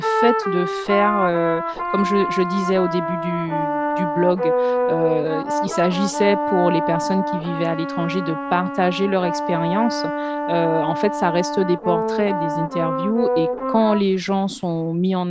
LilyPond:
\new Staff \with { instrumentName = "trombone" } { \time 4/4 \tempo 4 = 137 a'4 g'4 f'4 e'4 | f'2~ f'16 e'4.~ e'16 | d'2 b2 | cis'8 d'8 e'8 cis'8 d'2~ |
d'4 cis'2.~ | cis'4 d'2.~ | d'2. a4 | d'4 c'4 b4 c'8 e'8 | }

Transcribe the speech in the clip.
fait de faire, euh, comme je, disais au début du, du blog, il s'agissait pour les personnes qui vivaient à l'étranger de partager leur expérience. en fait, ça reste des portraits, des interviews, et quand les gens sont mis en